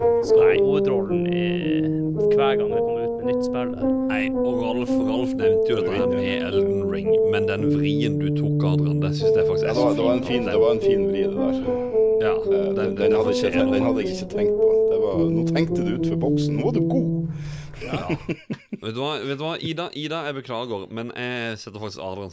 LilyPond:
\new Staff \with { instrumentName = "tuba" } { \time 4/4 \tempo 4 = 111 ais8 a8 g4 f4 dis4 | gis4 ais4 b4 c'4 | b4 c'4 a4 b4 | g4 a4 d2~ |
d4 a4 d'8 c'8 b8 a8 | g4 c'8 b8 a4 g4 | a8 b8 c'4 fis8 gis8 a4 | e4 f8 e8 d4 e4 | }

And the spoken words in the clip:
skal ha hovedrollen i, hver gang det kommer ut med nytt spill der. Nei, og Ralf, Ralf nevnte jo dette her med Elden Ring, men den vrien du tok, Adrian, det syns jeg faktisk Ja, er det, var, så det, var en fin. fin, at det var en fin vri, det der. Ja, Eh, den- den, den, den hadde ikke, den hadde jeg ikke tenkt på. Det var, nå tenkte du utenfor boksen. Nå var du god. Vet du, hva, vet du hva, Ida, Ida, jeg beklager, men jeg setter faktisk Adrian